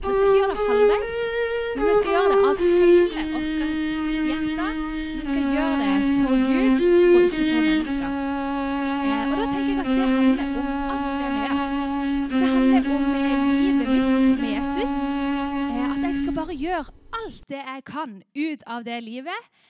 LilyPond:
\new Staff \with { instrumentName = "viola" } { \time 4/4 \tempo 4 = 117 g'4 gis'4 ais'4. gis'8 | g'4 f'4 dis'2~ | dis'2~ dis'16 cis'4.~ cis'16~ | cis'16 c'4 f'4 dis'4 cis'8.~ |
cis'2.~ cis'16 c'8.~ | c'16 cis'2.~ cis'8. | c'4 cis'2 c'4 | cis'1 | }